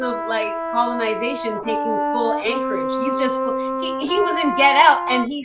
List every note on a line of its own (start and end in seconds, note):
0.00 1.62 E4
1.63 2.44 D4
2.44 4.07 C4
4.07 5.27 F4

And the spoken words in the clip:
of like colonization taking full anchorage. He's just full. He he was in Get Out and he